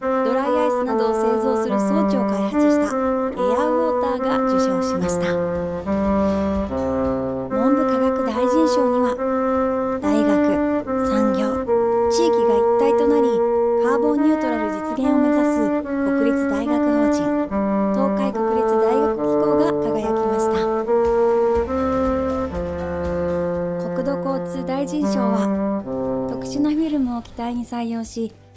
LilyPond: \new Staff \with { instrumentName = "bassoon" } { \time 4/4 \tempo 4 = 72 c'8 b8 a4 g4 d'8 c'8 | b4 c'4 f4 g4 | c4 c'4 b4 c'4 | d'4 c'4 ais2~ |
ais4 dis'4 d'4 cis'4 | d'4 g4 a4 d4 | a4 ais4 c'4 f4~ | f2 g4 c4 | }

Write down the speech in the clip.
ドライアイスなどを製造する装置を開発したエアウォーターが受賞しました。文部科学大臣賞には、大学、産業、地域が一体となり、カーボンニュートラル実現を目指す国立大学法人、東海国立大学機構が輝きました。国土交通大臣賞は、特殊なフィルムを機体に採用し、